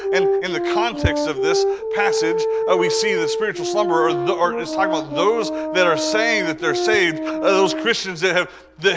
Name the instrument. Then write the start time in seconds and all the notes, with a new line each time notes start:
horn
0.00 G4
0.46 F4
0.91 D4
1.33 G4
1.78 A4
3.53 F4
4.43 A#3
4.62 D#4
5.09 D4
5.28 D#4
6.60 F4
7.04 D#4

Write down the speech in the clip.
And in the context of this passage, uh, we see that spiritual slumber, or, the, talking about those that are saying that they're saved, uh, those Christians that have, that